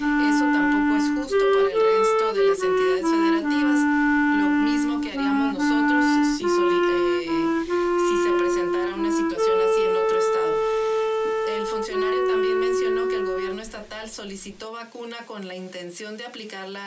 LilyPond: \new Staff \with { instrumentName = "clarinet" } { \time 4/4 \tempo 4 = 141 d'2. g'4 | a'4. g'8 fis'4 e'4 | d'1 | cis'4 d'2 f'4~ |
f'4 e'4 f'2~ | f'4 e'4 a'2~ | a'1 | fis'1 | }